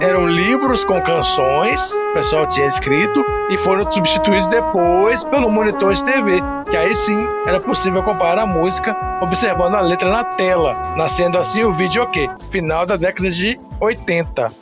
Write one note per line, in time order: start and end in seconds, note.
0.00 0.94 G4
0.94 1.89 F#4
1.90 2.36 G#4
2.36 2.84 F#4
2.85 3.80 G#4
3.83 4.76 D#4
4.76 5.22 E4
5.22 5.70 D#4
5.71 6.66 C#4
6.66 7.61 G#4
7.61 12.37 F#4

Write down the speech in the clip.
Eram livros com canções, o pessoal tinha escrito, e foram substituídos depois pelo monitor de TV, que aí sim era possível acompanhar a música observando a letra na tela, nascendo assim o videokê, final da década de 80.